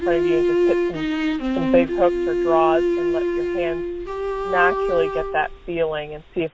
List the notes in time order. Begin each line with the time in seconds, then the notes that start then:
0.00 F4
0.94 D#4
1.39 C4
1.88 F4
4.06 G4